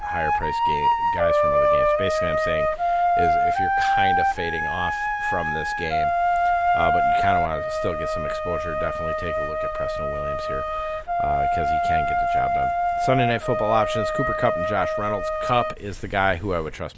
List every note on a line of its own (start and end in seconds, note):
0.00 0.39 G#5
0.40 1.18 A#5
1.18 1.96 D5
1.96 2.75 D#5
2.77 3.54 F5
3.54 4.33 G5
4.36 5.90 G#5
5.90 7.47 F5
7.48 11.03 D#5
11.06 13.39 F5
13.39 15.76 D#5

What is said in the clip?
higher price ga- guys from other games. Basically, I'm saying is if you're kind of fading off from this game, uh, but you kind of want to still get some exposure, definitely take a look at Preston Williams here because uh, he can get the job done. Sunday night football options: Cooper Kupp and Josh Reynolds. Kupp is the guy who I would trust